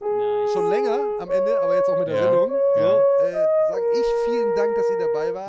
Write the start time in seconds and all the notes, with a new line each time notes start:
0.01 G#4
1.26 C#5
2.10 C5
2.48 C#5
3.32 D#5
3.73 A#4